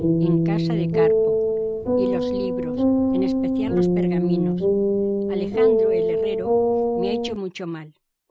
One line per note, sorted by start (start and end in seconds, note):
0.00 0.92 E3
0.92 1.85 A3
1.85 2.77 B3
2.77 3.69 C4
3.70 4.59 F3
4.59 5.52 G3
5.53 6.44 A3
6.44 7.36 A#3